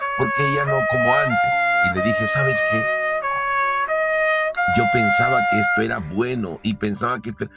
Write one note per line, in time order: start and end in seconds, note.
0.00 0.65 C#5
0.66 1.29 D#5
1.29 1.94 F5
1.96 3.22 D#5
3.22 3.86 C#5
3.88 4.52 D#5
4.56 5.85 F5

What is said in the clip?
¿Por qué ya no como antes? Y le dije, ¿sabes qué? Yo pensaba que esto era bueno y pensaba que.